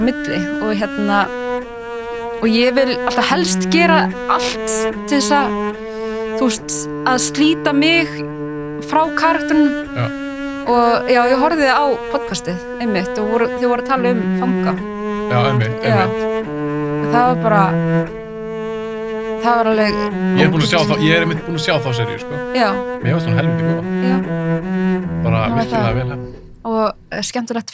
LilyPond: \new Staff \with { instrumentName = "cello" } { \time 4/4 \tempo 4 = 73 d'4 cis'8 b8 ais4 b4 | fis4 b8 a8 gis4 a4 | d2. d'4 | cis'4 b4 ais4 b4~ |
b4 fis4 gis4 a4 | d4 e4 a2 | gis8 fis8 gis4 ais4 b4 | e4 fis8 e8 fis8 e,8 b,4 | }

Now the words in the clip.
á milli og hérna og ég vil alltaf helst gera allt til þess að þú veist, að slíta mig frá karakterunum Já. og já, ég horfði á podcastið, einmitt, og voru, þau voru að tala um fanga já, einmitt, einmitt. Og það var bara það var alveg ég er, búin að sjá þá, ég er einmitt búin að sjá þá seríu sko. mér finnst hún helviti góð. Já, bara er virkilega vel hefna og eh, skemmtilegt